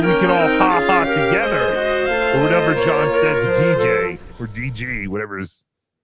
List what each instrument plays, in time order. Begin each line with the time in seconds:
0.00 bassoon A#3, cello C#4, clarinet A#4, violin G5
0.36 bassoon C4, cello D#4
0.69 bassoon C#4, cello F4, clarinet G#4, violin F5
1.03 cello G4, clarinet A#4
1.37 bassoon G#3, cello G#4, clarinet C5, violin D#5
1.75 cello F#4
2.05 bassoon A3, cello F4, violin F5
2.40 violin D#5
2.73 bassoon A#3, violin C#5
3.11 clarinet A#4
3.43 bassoon F3, violin C5
3.76 clarinet A4